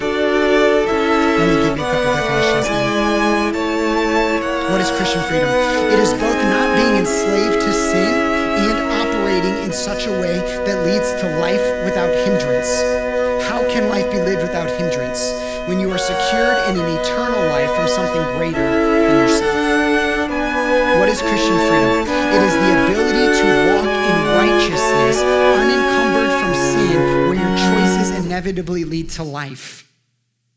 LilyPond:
<<
  \new Staff \with { instrumentName = "violin" } { \time 4/4 \tempo 4 = 68 d''4 e''4 fis''4 gis''4 | a''4 fis''2 gis''4 | e''2. dis''4~ | dis''1~ |
dis''2 fis''4 dis''4~ | dis''4 e''4 fis''4 gis''4 | a''4 gis''4 fis''4 gis''8 fis''16 gis''16 | a''8 gis''2~ gis''8 fis''4 | }
  \new Staff \with { instrumentName = "violin" } { \time 4/4 a'2 d''2 | cis''2 b'8 a'8 gis'4~ | gis'2 ais'4 b'4~ | b'1~ |
b'2 cis''4 b'4~ | b'4 a'2 b'4 | cis''4 b'4 a'4 d''4 | cis''8 d''8 cis''4. b'8 ais'4 | }
  \new Staff \with { instrumentName = "viola" } { \time 4/4 fis'4 e'4 b'4 e'4~ | e'2 dis'2 | e'2. fis'4~ | fis'1~ |
fis'1~ | fis'4 e'4 d'2 | e'4 d'8 e'8 fis'4. f'8 | fis'2 f'4 cis'4 | }
  \new Staff \with { instrumentName = "cello" } { \time 4/4 d'4 cis'4 b8 a8 gis4 | a4 ais4 b4 c'4 | cis'2. b4~ | b1~ |
b2 ais4 b4~ | b4 cis'4 d'4 b4 | a4 b8 cis'8 d'4 gis4 | a8 b8 cis'4 cis4 fis4 | }
>>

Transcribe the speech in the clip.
Let me give you a couple definitions then. What is Christian freedom? It is both not being enslaved to sin and operating in such a way that leads to life without hindrance. How can life be lived without hindrance when you are secured in an eternal life from something greater than yourself? What is Christian freedom? It is the ability to walk in righteousness, unencumbered from sin, where your choices inevitably lead to life.